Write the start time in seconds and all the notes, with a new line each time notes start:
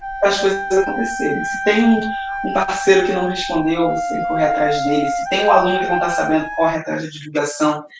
0.00 G5
3.75 F5
5.25 G5
6.36 G#5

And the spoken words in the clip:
para as coisas acontecerem. Se tem um, um parceiro que não respondeu, você tem que correr atrás dele. Se tem um aluno que não está sabendo, corre atrás da divulgação.